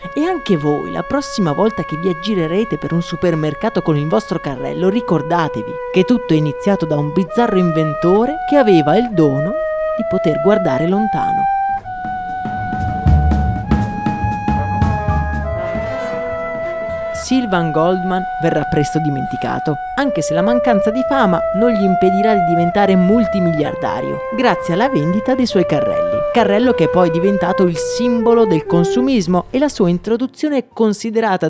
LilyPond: \new Staff \with { instrumentName = "flute" } { \time 4/4 \tempo 4 = 66 cis''1~ | cis''4 b'2. | dis''4 fis''4 dis''4 e''4 | g''4 fis''2 gis''4~ |
gis''4 e''2 fis''4~ | fis''2 d''4 e''4 | f''4 e''4 c''2 | d''4 b'4 c''8 b'8 a'8 g'8 | }